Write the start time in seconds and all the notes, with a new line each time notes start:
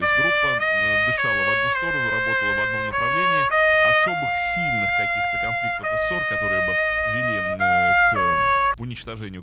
0.01 D5
0.59 D#5
1.17 C#5
1.74 C5
2.91 C#5
3.50 D#5
4.07 F5
5.82 D#5
7.59 F5
8.15 C#5